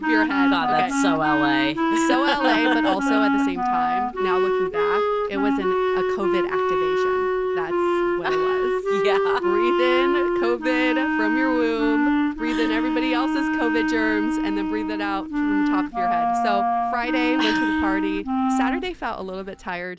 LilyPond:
\new Staff \with { instrumentName = "clarinet" } { \time 4/4 \tempo 4 = 102 dis'8 cis'8 b8 cis'8 dis'4 e'4 | dis'4 cis'4 b4 fis'4 | gis'4 cis'8 fis'4 f'8 fis'4~ | fis'4 f'4 fis'4 g'4 |
f'2 dis'2 | d'4 dis'2.~ | dis'2 d'4 ais4~ | ais4 dis'2 c'4 | }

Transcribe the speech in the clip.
of your head. God, Okay. that's so LA. so LA, but also at the same time, now looking back, it was an a COVID activation. That's what it was. yeah. breathe in COVID from your womb, breathe in everybody else's COVID germs, and then breathe it out from the top of your head. So Friday went to the party. Saturday felt a little bit tired.